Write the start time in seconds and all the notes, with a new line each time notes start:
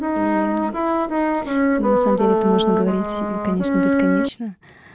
0.00 D#4
0.73 E4
1.09 D#4
1.44 C#4
1.81 B3
2.17 A3
2.85 G#3
3.57 C#4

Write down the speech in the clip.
И на самом деле это можно говорить, конечно, бесконечно,